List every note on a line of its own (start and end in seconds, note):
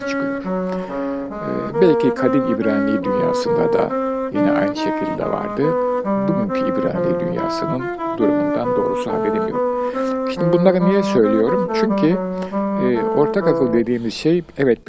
0.00 0.41 C#4
0.44 0.87 F#3
0.87 1.29 C#3
1.29 1.72 G#3
1.72 2.15 A#3
2.15 2.59 C4
2.59 3.02 C#4
3.02 3.44 B3
3.44 3.87 A#3
3.88 4.31 C4
4.33 4.75 D4
4.75 5.18 D#4
5.19 5.60 G#3
5.60 6.03 B3
6.03 6.46 G3
6.47 6.91 C4
6.93 7.35 F3
7.35 7.78 E4
7.78 7.97 F4
7.97 8.18 E4
8.18 8.61 D4
8.62 9.05 B3
9.07 9.50 A3
9.50 9.92 B3
9.92 10.35 C4
10.35 10.78 F3
10.78 11.21 G3
11.22 11.43 C4
11.45 11.67 B3
11.67 11.87 A3
11.87 12.08 G3
12.08 12.50 F#3
12.50 12.92 G3
12.92 13.36 A3
13.39 13.82 E3